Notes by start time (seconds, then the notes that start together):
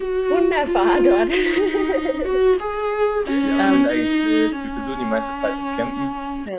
0.00 F#4
0.66 F4
1.29 D#4
2.25 F#4
2.59 G#4
3.26 C#4
3.89 D#4
4.52 C#4